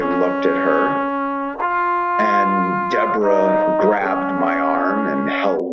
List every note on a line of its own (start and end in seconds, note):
0.00 1.59 C#4
1.60 3.20 F4
3.21 4.01 D#4
4.04 5.60 C#4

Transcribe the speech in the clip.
looked at her, and Deborah grabbed my arm and held